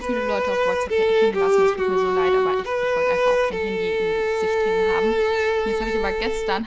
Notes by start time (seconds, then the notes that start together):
0.00 B4
0.89 A4
1.33 G4
1.77 F#4
2.65 B4
3.51 A4